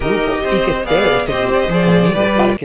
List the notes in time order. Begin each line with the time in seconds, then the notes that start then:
0.00 D#4 G4 A#4 D#5
0.43 C4 C5
0.84 B3 G#4 D5 F5
1.26 C4 G4 C5 D#5
1.53 D5
1.60 D#5
1.67 F3 G#4 D5
2.13 G3 G4 B4
2.36 F4